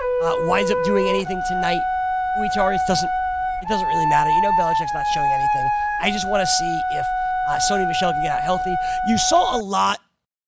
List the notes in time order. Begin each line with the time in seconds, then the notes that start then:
0.00 B4
1.23 F#5
3.63 A5
4.82 G#5
6.03 F#5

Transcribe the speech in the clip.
uh, winds up doing anything tonight. Who he targets doesn't it doesn't really matter. You know, Belichick's not showing anything. I just want to see if uh, Sony Michel can get out healthy. You saw a lot